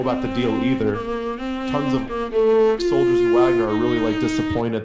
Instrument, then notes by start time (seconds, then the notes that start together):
viola
0.02 C4
0.93 A#3
1.37 C4
2.08 A#3
2.32 A3
2.78 F4
3.67 D#4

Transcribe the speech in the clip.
about the deal either tons of soldiers in wagner are really like disappointed